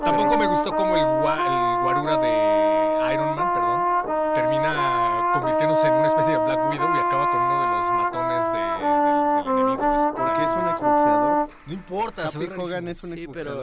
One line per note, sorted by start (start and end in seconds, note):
0.00 0.67 D4
0.71 1.37 D#4
1.37 2.04 F4
2.04 3.37 D#4
3.37 4.04 F4
4.07 4.74 D#4
4.75 5.42 F4
5.42 6.77 D#4
6.78 8.12 F4
8.12 8.79 E4
8.79 9.44 D4
9.44 9.78 C4
9.79 10.13 D4
10.16 10.80 E4
10.80 11.48 D4